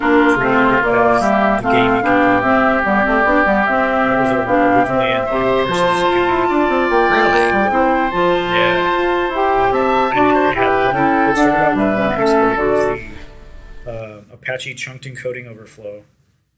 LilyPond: <<
  \new Staff \with { instrumentName = "flute" } { \time 4/4 \tempo 4 = 148 ais'4 c''4 d''4 e''4 | f''2 e''4 d''4~ | d''4 e''2 f''4 | e''2 a''2~ |
a''4 g''2. | a''2. g''4 | a''2 g''2 | fis''4 e''2 d''4 | }
  \new Staff \with { instrumentName = "oboe" } { \time 4/4 f'2. g'4 | f'4 g'2.~ | g'1~ | g'4 c''2. |
d''2. c''4~ | c''1 | e''4 d''8 c''8 b'4 a'4~ | a'4 b'4 a'2 | }
  \new Staff \with { instrumentName = "clarinet" } { \time 4/4 d'4 c'4 ais2 | c'4 d'4 c'4 b8 c'8 | d'8 b8 c'2 d'4 | c'4 g'4 f'2~ |
f'2. e'4 | f'2. g'4~ | g'4 fis'4 g'4 e'4 | d'4. cis'16 b16 cis'4 fis'4 | }
  \new Staff \with { instrumentName = "bassoon" } { \time 4/4 ais4 a4 ais4 g4 | a4 b4 c'4 g8 a8 | b8 g8 c'2 b4 | c'4 c4 f4 f'8 e'8 |
d'8 c'8 ais8 a8 ais8 g8 c'4 | f2 f'4 e'4 | c'4 d'4 e'4 cis'4 | d'4 g4 a4 d4 | }
>>